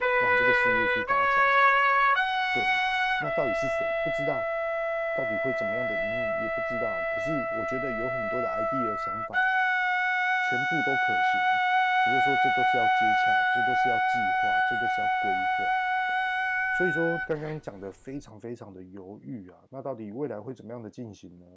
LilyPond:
\new Staff \with { instrumentName = "trumpet" } { \time 4/4 \tempo 4 = 111 b'2 cis''2 | fis''2 e''2~ | e''1~ | e''1~ |
e''4~ e''16 fis''2~ fis''8.~ | fis''1~ | fis''1~ | fis''1 | }